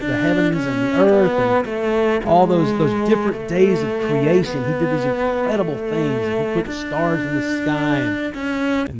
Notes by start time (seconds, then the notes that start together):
0.00 D4
0.53 C#4
1.09 B3
1.65 A3
2.24 G#3
3.32 A3
4.45 B3
5.54 A3
6.66 D4
8.34 C#4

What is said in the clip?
the heavens and the earth and all those, those different days of creation. He did these incredible things. And he put stars in the sky and, and